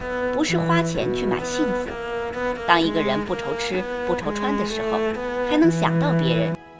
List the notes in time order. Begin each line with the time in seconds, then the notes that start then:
0.00 B3
0.48 E3
0.97 B2
1.39 B3
1.89 A#3
2.34 B3
2.56 A#3
2.84 G#3
3.26 A#3
3.76 B3
4.23 G#3
4.69 A3
5.15 B3
5.63 E3